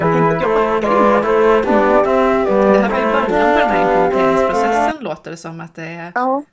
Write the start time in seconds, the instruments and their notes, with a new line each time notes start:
0.00 cello E3, trombone E4, horn G#4, flute B4
0.40 cello A3, horn A4, flute C5
0.82 cello G#3, trombone F4, horn B4, flute D5
1.21 cello A3, trombone E4, horn A4, flute C5
1.62 cello B3, trombone D4, horn G4, flute D5
2.04 cello C4, trombone C4, flute E5
2.45 cello G3, trombone B3, flute D5
2.85 cello A3, trombone E4, horn A4, flute C5
3.29 trombone D4, cello D4, flute F5
3.68 cello B3, horn G4
4.10 trombone C4, cello C4, flute E5
4.51 cello A3, horn A4, flute F5
4.72 trombone D4